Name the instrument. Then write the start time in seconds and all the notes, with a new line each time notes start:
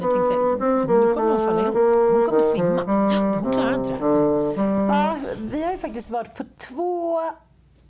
bassoon
0.00 B3
0.59 C4
0.87 A#3
1.16 A3
1.73 A#3
2.29 D#3
2.56 F3
2.86 G3
3.41 C3
3.99 D3
4.55 G3